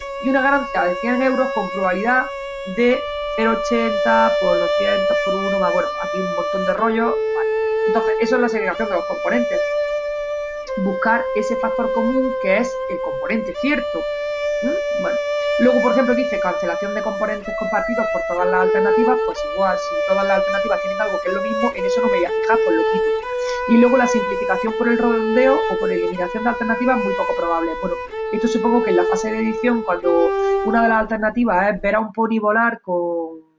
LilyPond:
\new Staff \with { instrumentName = "violin" } { \time 4/4 \tempo 4 = 62 cis''2. d''4~ | d''2. a'4~ | a'4 d''2 c''4~ | c''2 d''2~ |
d''2 e''4 a'4 | d''2 cis''8 b'8 a'4 | b'4. a'4. b'4~ | b'4 a'2 g'4 | }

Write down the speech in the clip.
y una ganancia de 100 euros con probabilidad de 0,80 por 200 por 1 más, bueno, aquí un montón de rollo, vale. Entonces, eso es la segregación de los componentes buscar ese factor común que es el componente cierto. Bueno, luego, por ejemplo, dice cancelación de componentes compartidos por todas las alternativas, pues igual, si todas las alternativas tienen algo que es lo mismo, en eso no me voy a fijar, pues lo quito. Y luego la simplificación por el redondeo o por eliminación de alternativas muy poco probable. Bueno, esto supongo que en la fase de edición, cuando una de las alternativas es ver a un pony volar con,